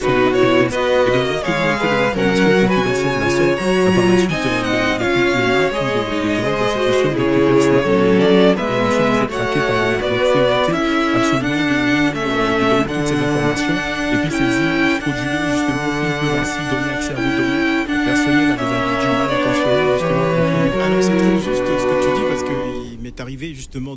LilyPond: <<
  \new Staff \with { instrumentName = "violin" } { \time 4/4 \tempo 4 = 84 b'8 cis''8 dis''4 f''4 fis''8. gis''16~ | gis''4 ais''4 gis''8 fis''8 f''4 | dis''2 cis''4. d''8 | e''4 fis''4 d''4 e''4 |
fis''4 e''4 fis''2 | g''4 fis''2. | g''4 fis''4 e''4 d''4 | cis''2 b'2 | }
  \new Staff \with { instrumentName = "violin" } { \time 4/4 fis'4 b'8. dis''16 cis''8 b'8 ais'8. b'16 | cis''2 dis''4 cis''4~ | cis''4 c''4 gis'4 a'4 | b'4 cis''4 b'4 a'4~ |
a'1~ | a'1~ | a'2 cis''4. b'8~ | b'4 ais'4 fis'2 | }
  \new Staff \with { instrumentName = "viola" } { \time 4/4 dis'8 e'8 fis'4 gis'4 cis'8 fis'8~ | fis'8 f'8 fis'8 f'8 dis'4 f'8 fis'8 | gis'8 dis'8 gis'8 fis'8 e'4 cis'4 | b4 fis'2 e'4 |
d'4 cis'4 d'2 | e'4 d'2. | e'4 d'4 cis'4 d'8 fis'8 | g'8 cis'8 fis'8 e'8 d'2 | }
  \new Staff \with { instrumentName = "cello" } { \time 4/4 b,4 b8 ais8 gis4 fis4 | cis4 fis4 c'4 cis'4 | gis2 cis4 fis4 | gis4 a4 b4 cis'4 |
d'4 a4 d4 d'4 | cis'4 d'4 d4 d'4 | cis'4 d'4 ais4 b4 | e4 fis4 b,2 | }
>>